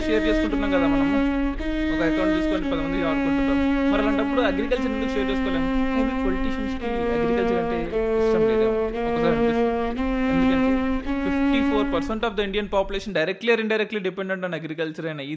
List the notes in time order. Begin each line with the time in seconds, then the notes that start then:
0.00 D#4
0.49 C#4
1.59 D#4
2.61 C#4
4.74 C4
6.80 A#3
7.91 A3
8.93 A#3
9.96 C4
11.05 C#4